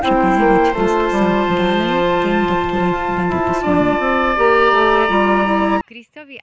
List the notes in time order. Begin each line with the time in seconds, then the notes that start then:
0.00 C4 E4 C5 G5
0.39 A#3
0.73 A3 F4 A5
1.11 G3
1.46 F3
2.90 F4
3.29 E4
3.62 D4 D5
3.99 C4
4.36 A#3 G4 A#5
4.72 A3
5.08 G3 F4
5.44 E4